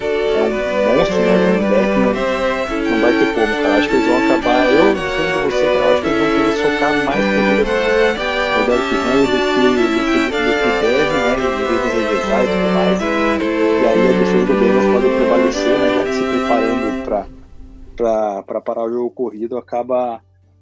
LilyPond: <<
  \new Staff \with { instrumentName = "violin" } { \time 4/4 \tempo 4 = 112 d''1 | e''4~ e''16 g''4 fis''8 g''8 a''8.~ | a''16 g''4 fis''4 d''4 e''8.~ | e''16 fis''4 g''4 fis''4 g''8.~ |
g''16 a''2~ a''8 g''8 f''8.~ | f''16 g''8 f''8 e''2 d''8.~ | d''16 e''8. c''2 b'4 | c''4 d''4 e''2 | }
  \new Staff \with { instrumentName = "violin" } { \time 4/4 a'4 b'4 c''4 b'4 | c''4 a'2.~ | a'16 d''4 cis''4 b'4 a'8.~ | a'4~ a'16 b'4 c''4 d''8.~ |
d''16 e''4 d''4 e''4 d''8.~ | d''4~ d''16 c''2~ c''8.~ | c''16 b'8. a'2 g'4~ | g'8 fis'8 g'2. | }
  \new Staff \with { instrumentName = "viola" } { \time 4/4 fis'4. g'8 a'4 g'4~ | g'4 e'4~ e'16 d'4 e'8.~ | e'16 d'8 e'8 fis'2 e'8.~ | e'16 d'2 a'4 g'8.~ |
g'4~ g'16 fis'4 e'4 a'8.~ | a'16 g'2 a'4.~ a'16~ | a'16 e'4.~ e'16 d'2 | c'4 d'4 c'2 | }
  \new Staff \with { instrumentName = "cello" } { \time 4/4 d'8 cis'8 b4 fis4 g4 | c'4 cis'4~ cis'16 d'4 cis'8.~ | cis'16 b4 ais4 b4 cis'8.~ | cis'16 d'4 g4 a4 b8.~ |
b16 cis'4 d'4 cis'4 d'8 c'16~ | c'16 b4 c'8 b8 a8 g8 fis8.~ | fis16 gis8. a4 fis4 g4 | a4 b4 c'2 | }
>>